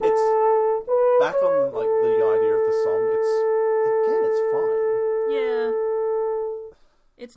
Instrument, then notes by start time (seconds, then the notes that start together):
horn
0.00 A4
0.87 B4
1.30 C#5
1.72 A4